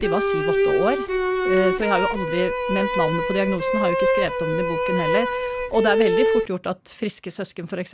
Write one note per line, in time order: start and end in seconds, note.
0.02 1.07 G4
1.07 1.79 F#4
1.81 2.15 A#4
2.15 3.57 B4
3.58 4.27 C5
4.27 5.69 B4
5.75 6.45 A4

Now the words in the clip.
De var syv-åtte år. Eh, Så jeg har jo aldri nevnt navnet på diagnosen, har jo ikke skrevet om den i boken heller. Og det er veldig fort gjort at friske søsken f.eks.